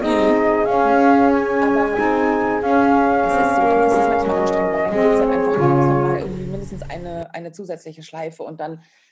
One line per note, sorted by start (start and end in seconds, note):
0.00 0.66 C4
0.00 0.65 D#4
0.00 3.59 G#4
0.00 0.65 D#5
0.65 1.95 C#4
0.65 1.96 C#4
0.65 1.30 F5
1.32 2.62 G#5
1.95 2.62 C4
1.95 2.60 D#4
2.62 3.27 C#4
2.62 4.90 C#4
2.62 4.25 F5
3.28 3.59 C4
3.59 3.91 A#3
3.59 4.90 A#4
3.94 4.24 G#3
4.24 4.90 F#3
4.24 5.23 D#5
4.90 5.56 G#3
4.90 5.55 C4
4.90 6.20 G#4
5.25 6.23 C#5
5.55 6.22 C#3
5.55 6.20 F4